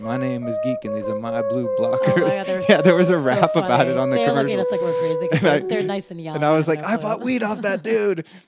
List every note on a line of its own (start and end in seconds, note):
0.00 0.40 C#5
0.41 0.81 D#5
0.84 1.01 C#5
1.01 1.21 C5
1.23 1.62 C#5
1.62 2.40 C5
2.40 3.20 C#5
3.21 3.61 D#5
3.63 4.41 C#5
4.41 5.41 B4
5.42 5.59 A#4
5.59 5.99 F#4